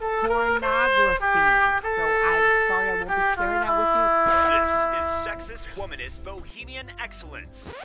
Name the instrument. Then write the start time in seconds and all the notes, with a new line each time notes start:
oboe
0.00 A4
0.28 A#4
0.62 C5
1.20 G4
1.83 A4
3.08 G4
3.36 F4
3.65 E4